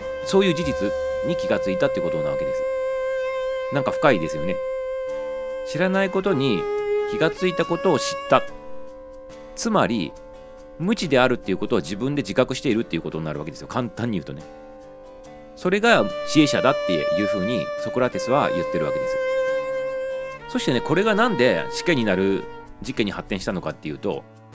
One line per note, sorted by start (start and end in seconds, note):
0.00 6.23 C5
6.23 7.36 G#4
7.36 8.49 C#5
8.49 15.85 C5
15.85 18.12 D5
18.12 20.38 C5
20.39 22.66 A#4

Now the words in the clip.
そういう事実に気がついたってことなわけです。なんか深いですよね。知らないことに気がついたことを知った。つまり無知であるっていうことを自分で自覚しているっていうことになるわけですよ。簡単に言うとね。それが知恵者だっていうふうにソクラテスは言ってるわけです。そしてねこれがなんで試験になる事件に発展したのかっていうと